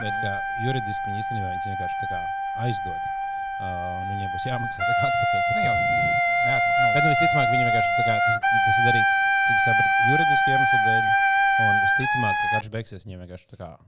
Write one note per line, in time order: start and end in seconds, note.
0.00 4.79 G5
4.79 8.39 F5
8.41 12.01 G5
12.01 12.61 G#5